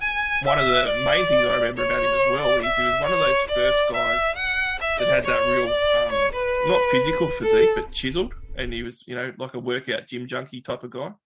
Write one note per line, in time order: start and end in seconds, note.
0.00 0.43 G#5
0.46 0.85 E5
0.85 1.72 D5
1.76 2.39 C#5
2.39 2.61 D5
2.62 3.03 E5
3.03 3.47 C#5
3.48 3.92 D5
3.93 4.35 E5
4.35 4.78 F#5
4.81 4.98 E5
4.98 5.20 D5
5.24 5.66 C#5
5.66 6.09 D5
6.09 6.31 C#5
6.32 7.40 B4
7.42 7.85 A4